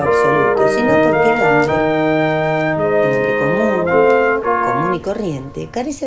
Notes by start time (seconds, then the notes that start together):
0.00 A#3 F4 A#4 D5
0.33 G#3
0.56 G3 D#4 D#5
0.87 D#3
1.12 A#3 F5
1.42 D4
1.67 D#3 D#4 G5
2.76 G#3 C5 D#5
3.85 C4 F5
3.91 A3
4.42 A#3 F4 A#4 C#5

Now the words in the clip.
absoluto, sino porque el hombre, el hombre común, común y corriente, carece